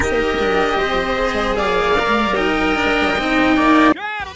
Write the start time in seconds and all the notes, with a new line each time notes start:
0.00 D#4 G4 A#4 D#5
0.39 D4
0.77 C4 C5
1.16 G#4
1.56 A#3 D5 F5
1.99 A#4
2.35 D#4 D#5 G5
2.75 D4
3.18 C4 D#4
3.56 A#3 D5